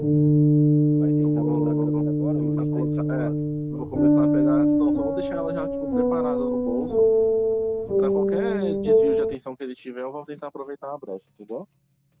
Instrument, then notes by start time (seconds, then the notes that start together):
tuba
0.00 D3
3.95 D4
4.94 C#4
5.91 B3
6.89 A3
7.88 G3
8.85 A3